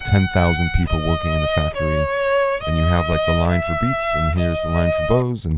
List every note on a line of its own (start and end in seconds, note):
0.00 0.85 F#5
0.86 1.73 D#5
1.74 2.60 C#5
2.60 3.47 D#5
3.48 4.35 E5
4.36 5.22 D#5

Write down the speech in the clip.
10,000 people working in a factory and you have like the line for beats and here's the line for Bose and